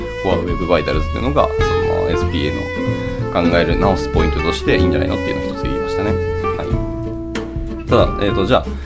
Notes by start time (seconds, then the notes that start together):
0.00 B4
0.47 C#5
1.37 A4
2.29 B4
3.21 A4
4.36 G4
4.60 F#4
5.07 B4
5.53 A4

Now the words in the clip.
Core Web Vitals っていうのがその SPA の 考える直すポイントとしていいんじゃないのっていうのを一つ言いましたね。はい、ただ、えーと、じゃあ